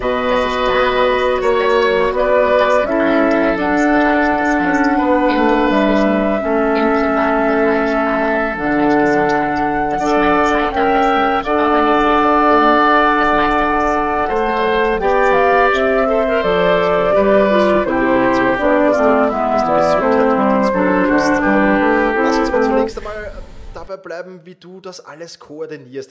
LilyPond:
<<
  \new Staff \with { instrumentName = "flute" } { \time 4/4 \tempo 4 = 84 dis''2 cis''4 d''4 | e''4 fis''2. | e''1 | fis''2. g''4 |
fis''1~ | fis''4 g''8 f''8 e''4 d''4~ | d''4 c''4 d''4 e''8 d''8 | c''2 b'4 a'8 b'16 c''16 | }
  \new Staff \with { instrumentName = "oboe" } { \time 4/4 b'2 cis''4 b'4 | a'2. b'4~ | b'4 a'2.~ | a'2 d''4 e''4 |
d''1 | c''4 d''4. c''4. | b'4 g'4. f'8 e'4~ | e'4 a'8 fis'8 g'2 | }
  \new Staff \with { instrumentName = "clarinet" } { \time 4/4 fis'1 | e'4 d'2.~ | d'4 cis'2. | d'2 a'4 ais'4 |
a'1~ | a'4 g'4. a'16 ais'16 a'4 | g'8 f'8 e'4 d'8 c'8 b4 | c'4 d'2 e'8 c'8 | }
  \new Staff \with { instrumentName = "bassoon" } { \time 4/4 b,4 b4 ais4 b4 | cis'4 d'4. cis'8 b8 a8 | g4 a2. | d2 d'4 cis'4 |
d'1 | a4 b4 c'4 f4 | g4 c4 b8 a8 gis8 e8 | a8 g8 fis8 d8 g8 a8 c'8 a8 | }
>>